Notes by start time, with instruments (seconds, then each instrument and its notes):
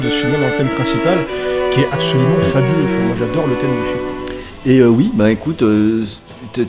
0.00 viola D4, cello D4, violin A4 F#5
0.62 cello C#4, viola E4, violin A#4 E5
1.25 cello B3, viola F#4, violin B4 D5
1.91 cello E3, viola G4, violin C#5
2.52 cello F#3, viola F#4, violin A#4
2.87 viola E4
3.15 cello B2, viola D4, violin F#4 B4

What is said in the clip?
de ce film-là dans le thème principal, qui est absolument fabuleux. Enfin, moi, j'adore le thème du film. Et euh, oui, bah écoute, euh,